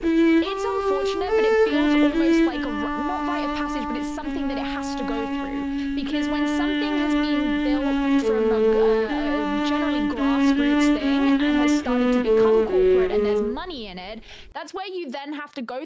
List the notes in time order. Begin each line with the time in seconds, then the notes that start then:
0.03 E4
0.44 G4
1.28 A4
1.69 D4
2.12 E4
2.51 D4
4.23 C#4
6.12 D4
7.81 C#4
8.22 A3
9.08 D4
10.17 C#4
10.55 D4
11.00 C#4
11.39 D4
11.86 B3
12.24 A3
12.68 F#3
13.09 G#3